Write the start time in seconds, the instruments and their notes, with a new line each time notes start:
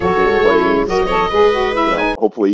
0.00 tuba F#3, saxophone F#4, viola A4, oboe C#5
0.25 tuba G#3
0.42 tuba A3, saxophone E4
0.63 tuba G#3
0.85 tuba F#3, saxophone F#4, viola A#4, oboe D#5
1.06 saxophone A4, viola C#5
1.30 tuba G#3, saxophone G#4, viola B4
1.51 saxophone F#4
1.73 saxophone E4, oboe E5
1.95 saxophone D#4, oboe G#5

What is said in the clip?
big plays, and you know hopefully